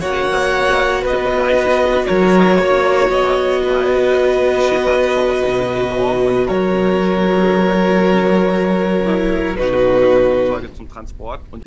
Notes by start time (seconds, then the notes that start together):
0.00 A#3 F#4 C#5 F#5
1.02 B3 B4 D#5
2.06 F#3 A#4 C#5
2.58 A#3 C#5
3.09 B3 D#5
3.63 B4
5.45 B2
6.47 F#3 A#4 C#5
9.05 E4
9.56 B2 D#4 F#4 B4